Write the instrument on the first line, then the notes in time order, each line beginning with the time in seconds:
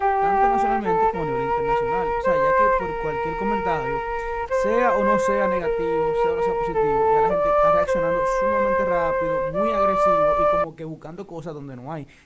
flute
0.00 G4
0.84 A4
1.12 A#4
2.23 C5
2.79 A#4
4.49 C5
5.62 A#4
6.74 A4
7.29 D5
7.86 C5
9.53 D5